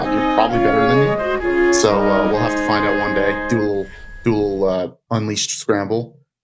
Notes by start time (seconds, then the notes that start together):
0.00 C4 D#4 D#5 G#5
0.48 C#4 F4 C#5 F5
0.72 G#4
0.93 G#3 D#5
1.18 F#4 C5
1.38 C#3 F4 G#4 C#5
1.86 G3 D#4 A#4 D#5
2.33 G#3 G#4 C5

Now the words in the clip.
Uh, You're probably better than me. So uh, we'll have to find out one day. Do a little, do a little uh, unleashed scramble.